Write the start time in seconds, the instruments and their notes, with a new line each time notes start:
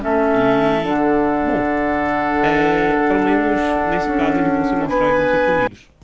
0.00 bassoon A3, clarinet C#4, oboe A4, flute E5
0.82 bassoon D3, clarinet D4, flute F#5
3.26 bassoon D4
4.07 bassoon C#4
4.87 bassoon B3, oboe B4, flute G#5